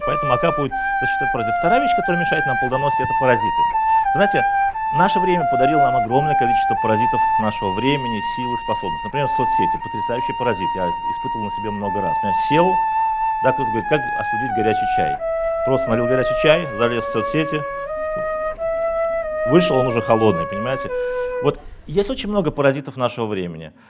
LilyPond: \new Staff \with { instrumentName = "flute" } { \time 4/4 \tempo 4 = 89 d''4 g''4 f''4 g''4 | a''4 ais''8 a''8 g''4 a''4 | f''4 g''4 a''4 ais''4~ | ais''4. a''4 ais''4.~ |
ais''4. a''2~ a''8~ | a''8 gis''4 fis''4 e''4 dis''8~ | dis''8 cis''2 dis''4 e''8~ | e''8 dis''4 cis''4. b'4 | }